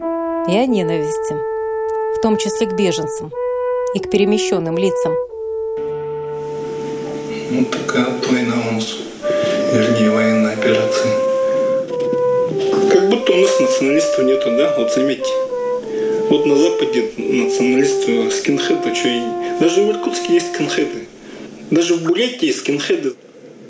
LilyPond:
\new Staff \with { instrumentName = "horn" } { \time 4/4 \tempo 4 = 91 e'4 a'2.~ | a'4 b'4 fis'4 b'4 | a'1~ | a'2 d''2 |
c''2 b'4 g'4 | c''4 d''2 c''8 b'8 | a'2 g'2 | f'1 | }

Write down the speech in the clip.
и о ненависти, в том числе к беженцам и к перемещенным лицам. Вот такая вот война у нас, вернее, военная операция. Как будто у нас националистов нету, да? Вот заметьте. Вот на Западе националисты, скинхеды, что и... Даже в Иркутске есть скинхеды. Даже в Бурятии есть скинхеды.